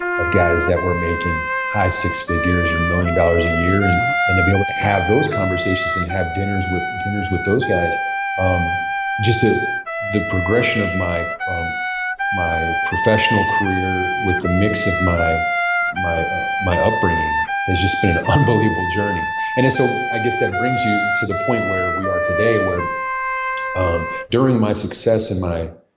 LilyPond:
\new Staff \with { instrumentName = "trumpet" } { \time 4/4 \tempo 4 = 79 f'4 c''2 d''4 | e''4 f''4 g''4 e''4 | fis''2 g''2~ | g''4 e''2 fis''4 |
g''4 a''4 g''4 e''4 | f''4 g''4 a''4 g''4 | a''2 g''4 f''4 | e''4 d''4 c''2 | }